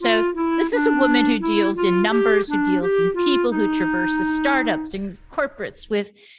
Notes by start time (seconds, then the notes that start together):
0.00 F4
0.33 E4
0.71 D4
1.39 E4
1.75 F4
2.09 G4
2.47 D4
2.81 G4
3.13 F4
3.48 D#4